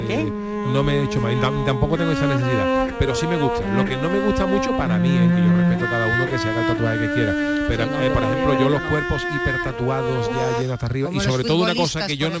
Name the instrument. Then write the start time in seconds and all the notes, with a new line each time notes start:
cello
0.00 G#3
1.96 C#4
2.40 C4
2.89 A#3
3.62 G3
3.88 C4
4.83 F3
5.79 F4
6.30 E4
6.76 D4
7.75 C4
8.71 F4
9.69 A#3